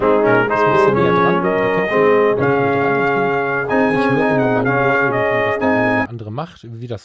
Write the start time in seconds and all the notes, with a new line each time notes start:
0.00 G#3 C4 D#4 G#4
0.22 C#4 A#4
0.48 D#4 G#4 C5
0.71 G3
0.92 F3 C#4 C#5
1.41 F#3 A#4 D#5
1.89 G#3 C4 G#4
2.36 C#3 C#4 F5
3.68 C4 D#4 G#5
3.95 C#4
4.18 D#4
4.38 F#5
4.64 C#4 F5
5.11 D#5
5.59 C4 D#4 G#5